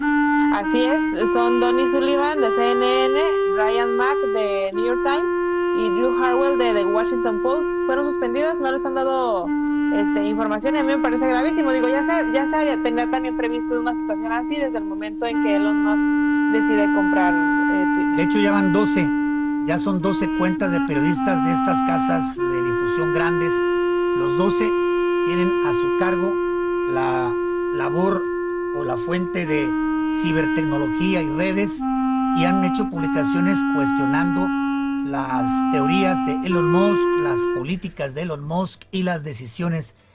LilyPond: \new Staff \with { instrumentName = "clarinet" } { \time 4/4 \tempo 4 = 51 d'8 dis'8 f'4 g'2 | f'1 | d'4 dis'2.~ | dis'4 d'2.~ |
d'4 dis'8 cis'16 d'16 c'4 f'4~ | f'1~ | f'4 dis'2 c'4 | cis'2 c'4 f'4 | }